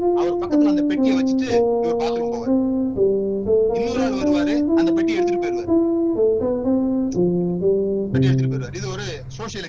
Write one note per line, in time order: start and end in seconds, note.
0.00 0.49 F4
0.49 0.96 D4
0.96 1.46 C4
1.49 2.45 A#3
2.45 2.94 C4
2.96 3.45 G3
3.46 3.69 A3
3.69 3.93 A#3
3.95 4.19 C4
4.20 4.67 D4
4.67 5.16 E4
5.16 5.65 F4
5.67 6.15 E4
6.15 6.40 A3
6.40 6.63 B3
6.63 7.12 C4
7.14 7.60 F3
7.60 8.09 G3
8.12 8.61 C3